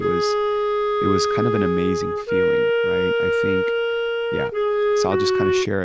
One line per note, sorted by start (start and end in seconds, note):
0.00 2.25 G#4
2.26 4.52 A#4
4.52 5.08 G#4
5.08 5.64 F#4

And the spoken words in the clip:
was it was kind of an amazing feeling right i think yeah. So I'll just kind of share